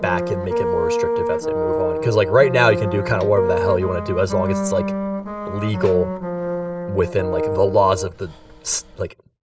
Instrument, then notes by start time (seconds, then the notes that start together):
bassoon
0.00 F3
0.48 A#3
1.40 D#3
2.39 F3
3.33 A#3
3.78 G#3
4.28 G3
5.24 G#3
5.72 F#3
6.20 F3
7.14 D#3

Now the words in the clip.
back and make it more restrictive as they move on. Because like right now, you can do kind of whatever the hell you want to do as long as it's like legal within like the laws of the like